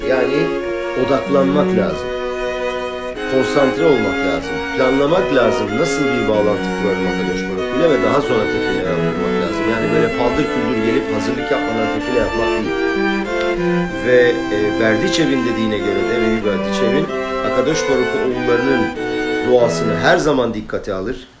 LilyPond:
<<
  \new Staff \with { instrumentName = "violin" } { \time 4/4 \tempo 4 = 95 cis''2. dis''4~ | dis''4 fis''4 f''4 fis''4 | dis''4 f''4 fis''2 | dis''8 e''8 fis''4 e''2~ |
e''2 f''4 a''4 | g''4 f''8 g''2~ g''8~ | g''4 f''4 d''4 e''4 | fis''4 g''4 fis''4 e''4 | }
  \new Staff \with { instrumentName = "violin" } { \time 4/4 gis'4 ais'2 b'4~ | b'4 gis'2 ais'4 | b'8 ais'8 gis'4 ais'2 | fis'4 a'4 gis'8 a'8 b'8 gis'8 |
a'2. d''4 | g'4 c''8 b'8 c''2~ | c''2 b'4 c''4~ | c''4 b'4 a'4 gis'4 | }
  \new Staff \with { instrumentName = "viola" } { \time 4/4 f'2 fis'2~ | fis'4 dis'4 cis'2 | fis'4 cis'2. | b8 cis'8 dis'4 b4 e'8 d'8 |
c'8 d'8 e'8 cis'8 d'4. f'8 | e'4 f'4 e'2~ | e'4 f'4 g'2 | a'4 dis'8 e'8 dis'4 b4 | }
  \new Staff \with { instrumentName = "cello" } { \time 4/4 cis'4 ais4 fis4 b4~ | b4 c'4 cis'4 ais4 | b4 cis'4 fis2 | b4 b,4 e8 fis8 gis8 e8 |
a8 b8 cis'8 a8 d'8 c'8 ais8 a8 | ais8 g8 a8 f8 c2 | c'4 a4 g4 c'4 | b8 a8 b4 b,4 e4 | }
>>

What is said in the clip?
yani odaklanmak lazım. Konsantre olmak lazım. Planlamak lazım. Nasıl bir bağlantı kurarım Akadosh Baruch ile ve daha sonra tefilaya oturmak lazım. Yani böyle paldır küldür gelip hazırlık yapmadan tefile yapmak değil. Ve e, Berdiçev'in dediğine göre de Ribi Berdiçev'in Akadosh Baruch'u oğullarının doğasını her zaman dikkate alır.